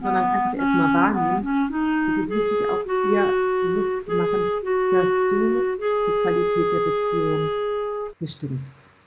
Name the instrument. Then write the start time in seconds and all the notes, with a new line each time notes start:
clarinet
0.00 B3
0.55 C#4
1.11 B3
1.41 C#4
1.69 D#4
2.27 G#4
2.85 F#4
4.06 G#4
4.62 F#4
5.78 G#4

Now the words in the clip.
sondern einfach erstmal wahrnehmen, ist es wichtig, auch dir bewusst zu machen, dass du die Qualität der Beziehung bestimmst,